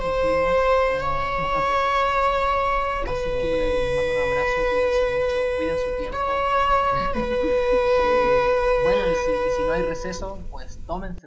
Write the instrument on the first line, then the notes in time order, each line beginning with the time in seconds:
viola
0.00 C5
1.00 C#5
3.06 B4
6.12 C#5
7.13 B4